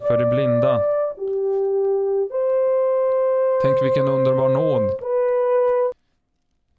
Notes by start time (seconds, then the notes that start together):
0.00 D5
1.17 G4
2.30 C5
5.01 B4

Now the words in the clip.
för de blinda. Tänk vilken underbar nåd.